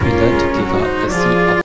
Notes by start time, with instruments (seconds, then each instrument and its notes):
0.00 double bass A#3, cello C#4, violin F4, flute A#4
0.30 double bass G#3
0.53 double bass F#3, violin F#4
0.82 cello D#4, flute C5
1.07 double bass F3, cello F4, violin G#4, flute D5